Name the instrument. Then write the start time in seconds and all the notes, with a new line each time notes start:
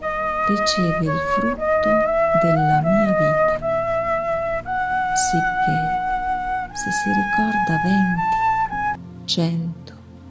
flute
0.01 D#5
1.05 C#5
1.57 D#5
2.06 E5
2.56 F#5
2.83 E5
3.06 D#5
3.60 E5
4.65 F#5
6.69 G#5
8.16 A5
8.69 G#5